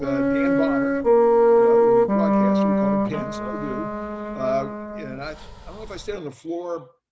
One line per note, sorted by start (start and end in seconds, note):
0.00 1.03 C#4
1.03 2.06 A#3
2.06 3.09 G3
3.10 5.17 G#3